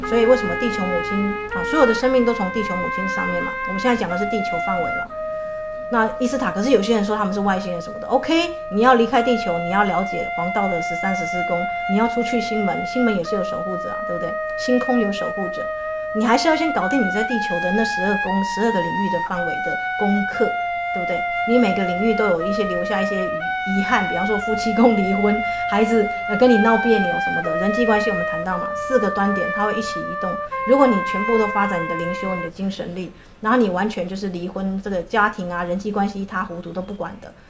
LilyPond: \new Staff \with { instrumentName = "trumpet" } { \time 4/4 \tempo 4 = 59 gis'4. ais'8 c''2 | f''4 dis''2.~ | dis''4 f''2.~ | f''4 dis''2. |
f''8 fis''8 gis''4 ais''4 fis''4 | f''2 dis''4 fis''4 | f''2 g''4 dis''4 | d''2 c''2 | }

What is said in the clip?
所以为什么地球母亲啊，所有的生命都从地球母亲上面嘛？我们现在讲的是地球范围了。那伊斯塔，可是有些人说他们是外星人什么的。OK，你要离开地球，你要了解黄道的十三十四宫，你要出去星门，星门也是有守护者啊，对不对？星空有守护者。你还是要先搞定你在地球的那十二宫、十二个领域的范围的功课，对不对？你每个领域都有一些留下一些遗遗憾，比方说夫妻宫离婚、孩子呃跟你闹别扭什么的，人际关系我们谈到嘛，四个端点它会一起移动。如果你全部都发展你的灵修、你的精神力，然后你完全就是离婚，这个家庭啊、人际关系一塌糊涂都不管的，